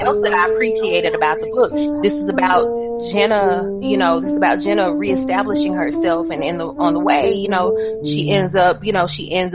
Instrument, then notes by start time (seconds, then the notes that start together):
tuba
0.00 G#3
0.41 A3
1.70 D4
2.31 C4
2.53 A#3
3.13 A3
3.39 G3
3.81 C4
4.23 D4
4.64 E4
4.83 D4
5.06 C4
5.50 D4
5.92 E4
6.34 C#4
6.76 D4
7.21 G3
7.61 A3
8.01 D3